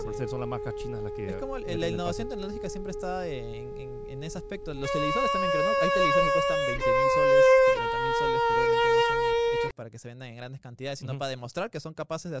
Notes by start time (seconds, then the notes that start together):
0.00 G#4
4.84 C#5
6.80 C5
7.75 A#4